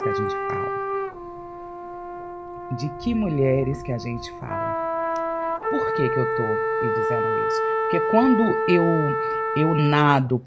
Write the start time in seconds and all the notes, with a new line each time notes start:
0.00 G4
1.12 F4
4.47 E4
5.63 A4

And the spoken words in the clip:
que a gente fala? De que mulheres que a gente fala? Por que, que eu tô dizendo isso? Porque quando eu, eu nado